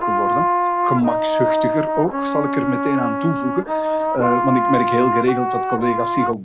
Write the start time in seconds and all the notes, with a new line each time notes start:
0.00 F4
1.02 D#4
2.11 C#4
3.66 D#4
4.21 F4
5.26 F#4
5.80 F4